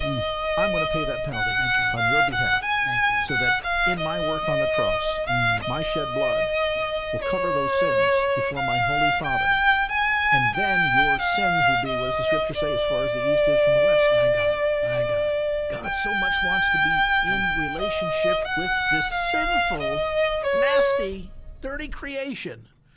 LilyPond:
\new Staff \with { instrumentName = "violin" } { \time 4/4 \tempo 4 = 91 dis''2 fis''4 f''8 fis''8 | gis''4 fis''8 f''8 dis''2 | f''8 dis''2~ dis''8 cis''4~ | cis''4 f''4 g''4 gis''4 |
g''4 f''4 dis''4 d''4~ | d''1 | g''2. dis''4 | fis''4 f''4 dis''4 cis''4 | }